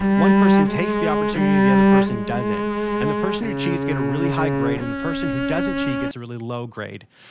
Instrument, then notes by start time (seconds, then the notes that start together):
cello
0.00 G3
0.66 G#3
1.37 G3
2.05 G#3
3.42 C#3
4.79 C#4